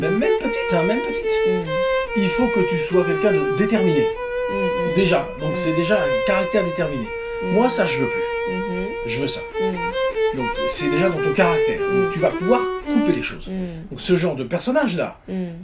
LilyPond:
\new Staff \with { instrumentName = "violin" } { \time 4/4 \tempo 4 = 145 g'8 a'8 ais'2 a'4 | c''4 ais'2 g'4~ | g'4 a'4 b'2~ | b'4 c''2.~ |
c''4 ais'2.~ | ais'2. a'8 ais'8 | c''8 a'8 ais'8 c''8 f'4 g'8 a'8~ | a'8 g'4 fis'16 e'16 fis'4 d'4 | }